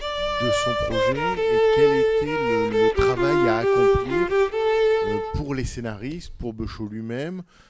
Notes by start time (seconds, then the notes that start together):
0.00 D5
0.91 C5
1.15 A#4
1.36 A4
2.26 A#4
2.71 A4
2.94 G4
3.16 F4
3.61 G4
4.09 F4
4.29 G4
4.51 A4